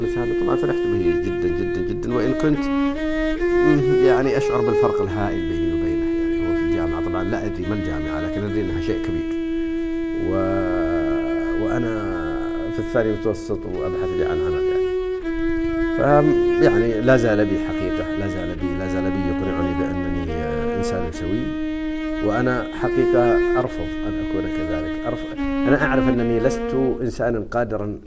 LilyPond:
\new Staff \with { instrumentName = "viola" } { \time 4/4 \tempo 4 = 71 f'2~ f'8 dis'8 cis'8 dis'8 | f'8 fis'8 gis'4 e'2~ | e'4 dis'4 e'2~ | e'1~ |
e'16 fis'4.~ fis'16 e'4 f'4 | dis'2 cis'2 | ais4 dis'2 f'4 | dis'2 cis'8 c'8 ais4 | }